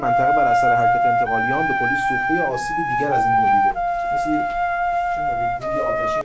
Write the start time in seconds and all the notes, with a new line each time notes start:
0.00 F5
1.24 G5
2.50 G#5
3.10 G5
3.74 F5
5.61 D#5